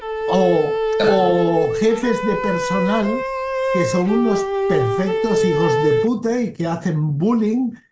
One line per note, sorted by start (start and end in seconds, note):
0.00 2.02 A4
2.02 3.02 B4
3.02 4.04 C5
4.07 5.05 G4
5.05 6.07 A4